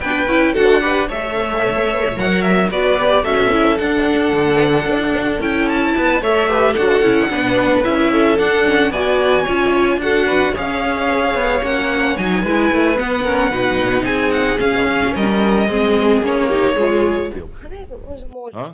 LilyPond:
<<
  \new Staff \with { instrumentName = "violin" } { \time 4/4 \tempo 4 = 111 g''4 fis''4 e''2 | fis''8 e''8 d''4 e''4 fis''4~ | fis''2 g''8 a''4 e''8~ | e''8 fis''2 e''4 fis''8~ |
fis''8 gis''2 fis''4 f''8~ | f''4. fis''4 gis''4. | fis''2 gis''8 fis''8 f''4 | dis''2 cis''2 | }
  \new Staff \with { instrumentName = "violin" } { \time 4/4 b'4 a'8 b'8 cis''2~ | cis''4 b'4 a'2~ | a'2. b'8 cis''8 | b'8 a'4 b'4. a'4~ |
a'8 d''4 cis''4 a'8 b'8 cis''8~ | cis''2. b'4~ | b'8 ais'8 b'4 gis'2 | ais'4 gis'4. g'8 gis'4 | }
  \new Staff \with { instrumentName = "viola" } { \time 4/4 d'8 e'8 fis'8 g'8 a'2 | ais'4 fis'8 g'8 fis'8 e'8 d'4~ | d'2 e'4. a'8 | g'8 fis'8 e'8 d'4 e'4 d'8 |
cis'8 fis'4 f'4 fis'4 gis'8~ | gis'4. cis'4 dis'8 e'4 | b8 cis'8 dis'2 cis'4~ | cis'4 c'4 cis'8 dis'8 f'4 | }
  \new Staff \with { instrumentName = "cello" } { \time 4/4 b8 cis'8 d'4 a2 | fis4 b4 cis'4 d'4 | d4 d'4 cis'4 b8 a8~ | a8 d'8 cis'8 b4 cis'4 d'8~ |
d'8 b4 cis'4 d'4 cis'8~ | cis'4 b8 ais4 fis8 gis8 a8 | b4 b,4 c'4 cis'4 | g4 gis4 ais4 gis4 | }
>>